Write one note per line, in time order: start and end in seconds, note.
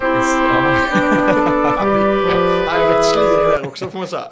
0.00 0.87 C4
0.00 0.88 E4
0.00 1.33 G4
0.00 0.87 C5
0.88 1.78 B3
0.88 1.78 D4
0.88 2.69 D5
1.34 1.77 A4
1.77 2.22 G3
1.77 2.70 G4
1.77 3.56 B4
2.22 2.66 F3
2.66 3.56 E3
2.66 3.57 G#4
2.66 3.15 E5
3.15 3.57 D5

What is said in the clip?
Yes, ja. Han är ju rätt, han är ju rätt slirig där också får man säga.